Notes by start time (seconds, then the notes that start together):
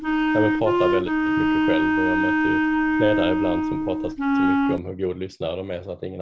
0.00 D#4
0.62 F4
1.03 D#4
4.17 C#4